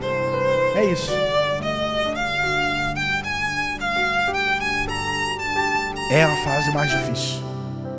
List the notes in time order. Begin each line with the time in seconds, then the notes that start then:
0.01 C5
1.07 D5
1.61 D#5
2.15 F5
2.95 G5
3.24 G#5
3.80 F5
4.33 G5
4.60 G#5
4.88 A#5
5.38 A5
5.96 A#5
6.46 A5
6.77 G5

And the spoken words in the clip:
É isso. É a fase mais difícil.